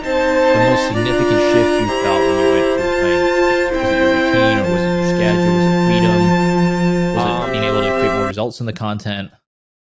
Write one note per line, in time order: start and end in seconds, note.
0.00 0.94 C4
0.00 0.92 D#4
0.00 0.92 C5
0.00 0.95 A5
0.92 1.87 D4
0.92 1.86 F4
0.92 1.85 D5
0.92 2.77 A#5
1.86 2.79 E4
1.86 2.79 G4
1.86 8.31 C5
2.77 3.71 F4
2.77 3.69 A5
3.71 4.62 C4
3.71 4.63 E4
3.71 4.63 G5
4.62 7.39 F3
4.62 7.41 F4
4.62 7.40 A5
7.41 8.31 C4
7.41 8.31 G4
7.41 8.31 E5